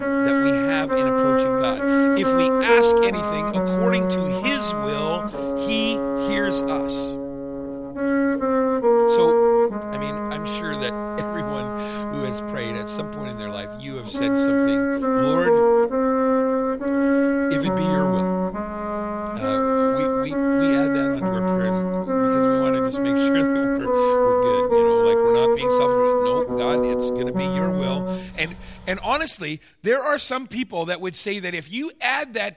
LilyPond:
\new Staff \with { instrumentName = "bassoon" } { \time 4/4 \tempo 4 = 68 cis'4 c'4 cis'8 c'8 ais8 gis8 | fis4 gis4 cis2~ | cis4 cis'8 c'8 ais4 gis4~ | gis1 |
cis'4 c'8 ais8 c'4 cis'4 | fis4 gis4 c'4 cis'4 | fis4 c'4 cis'4 b4 | ais4 b4 b,4 fis4 | }